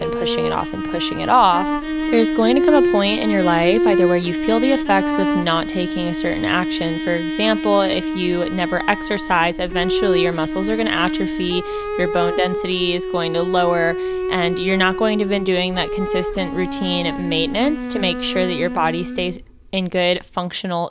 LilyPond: \new Staff \with { instrumentName = "viola" } { \time 4/4 \tempo 4 = 99 ais4 dis'4. d'8 dis'4 | f'4 dis'4 f'4 dis'4 | d'4 dis'2.~ | dis'1 |
fis'4 dis'2 gis'4~ | gis'4 fis'2.~ | fis'2 gis'4 cis'4~ | cis'4 b2. | }